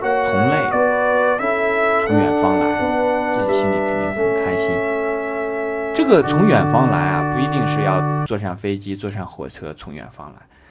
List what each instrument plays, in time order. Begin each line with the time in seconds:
0.00 tuba A#3, trombone F#4, horn C#5, trumpet F#5
0.70 tuba B3, horn B4, trumpet D5
1.39 tuba C#4, trombone E4, horn A4, trumpet E5
2.06 tuba D4, trombone D4, trumpet F#5
2.78 tuba B3, horn B4
3.46 tuba G3, trumpet E5
4.15 tuba A3, trombone C#4, horn A4
6.21 tuba D3, trombone F#4, trumpet D5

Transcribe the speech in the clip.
同类，从远方来。自己心里肯定很开心。这个从远方来啊，不一定是要坐上飞机、坐上火车从远方来，